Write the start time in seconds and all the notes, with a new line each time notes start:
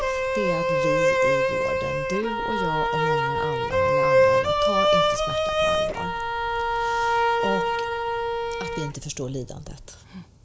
0.00 C5
2.23 A#4
3.70 C5
4.44 D5
5.15 D#5
5.94 A#4